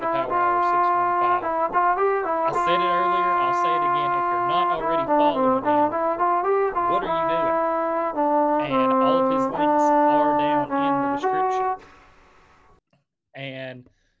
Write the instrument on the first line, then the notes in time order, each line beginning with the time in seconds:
trombone
0.00 E4
0.29 F4
1.41 E4
1.73 F4
1.97 G4
2.24 E4
2.54 F4
4.79 E4
5.06 D4
5.33 C4
5.64 D4
5.91 E4
6.18 F4
6.43 G4
6.74 F4
7.05 E4
8.14 D4
8.68 C4
9.56 D4
10.68 C#4
11.22 F#4